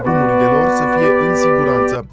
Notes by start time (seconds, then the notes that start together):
0.00 B3 F#4 B4 D5
1.01 G4